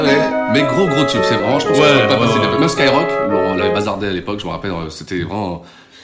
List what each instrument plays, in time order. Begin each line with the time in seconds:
0.00 tuba C4, trombone D#4, horn D#5, trumpet G#5
0.31 trumpet F#5
0.56 tuba C#4, trombone E4, trumpet E5
0.86 trombone G#4, horn C#5
1.13 tuba F#3, trombone A4, trumpet D#5
1.39 trombone D#4, horn C5, trumpet E5
1.51 horn A#4, trumpet F#5
1.62 tuba G#3, trombone G#4, horn C5, trumpet D#5
1.93 trombone F#4
2.21 tuba C#3, trombone E4, horn G#4, trumpet C#5
2.74 tuba C#4, trombone G#4, horn C#5, trumpet E5
3.29 tuba F#3, trombone A4, trumpet D#5
3.56 tuba G#3, trombone G#4, horn C5